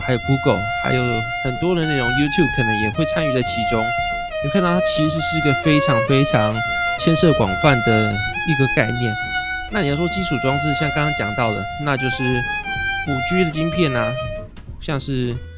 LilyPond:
\new Staff \with { instrumentName = "violin" } { \time 4/4 \tempo 4 = 133 f''1 | fis''4 gis''4. dis''4 f''8~ | f''4. dis''2 f''8~ | f''8 cis''4 dis''4 f''4 dis''8~ |
dis''8 f''4. fis''8 gis''4 fis''8~ | fis''4. f''2~ f''8~ | f''2~ f''8 g''8 gis''4 | g''4 f''4 dis''2 | }